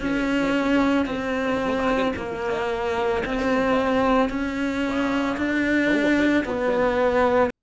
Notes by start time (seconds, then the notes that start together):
0.00 C#4
1.05 C4
2.16 A#3
3.25 C4
4.29 C#4
5.37 D4
6.44 B3